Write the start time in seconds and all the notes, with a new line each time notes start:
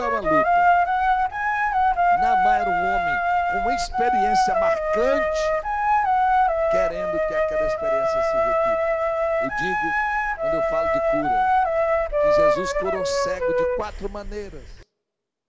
0.01 C#5
0.22 D#5
0.44 F5
0.85 F#5
1.31 G#5
1.72 F#5
1.95 F5
2.16 F#5
2.58 F5
3.91 F#5
4.54 E5
4.74 D#5
5.63 G#5
6.04 F#5
6.47 E5
6.91 D#5
7.77 E5
9.48 G#5
10.37 E5
11.22 F#5
11.64 E5
12.11 D5
12.54 C#5
12.72 D5
12.84 E5
12.94 C#5
13.39 B4